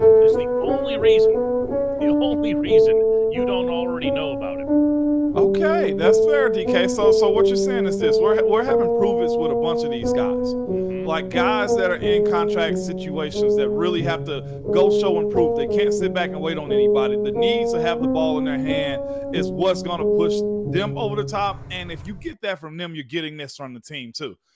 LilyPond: \new Staff \with { instrumentName = "tuba" } { \time 4/4 \tempo 4 = 90 a8 b8 cis'8 a8 b8 cis'8 d'4 | a4 b4 cis'4 d'4 | g4 a4 b8 a8 g4 | a4 ais2 b4 |
fis4 b8 ais8 gis4 fis4 | gis4 cis4 gis4 ais8 gis8 | fis4 gis4 ais4 c'4 | cis'4 fis4 gis4 cis4 | }